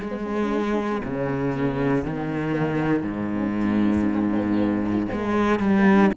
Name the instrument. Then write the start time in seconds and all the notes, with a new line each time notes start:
cello
0.00 G#3
1.04 C#3
2.04 D#3
3.03 G#2
5.11 G#3
5.59 G3